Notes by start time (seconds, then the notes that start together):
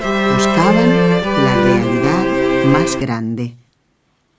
0.00 G3 G4 C5 E5
0.60 F3 A4 D5
1.22 G3 G4 B4
1.53 F4
1.79 C3 E4 G4 C5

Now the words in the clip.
Buscaban la realidad más grande.